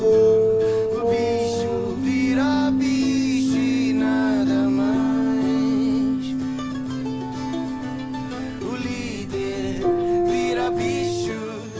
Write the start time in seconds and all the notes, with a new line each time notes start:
0.00 A3
0.98 A#3
1.95 C4
9.83 F4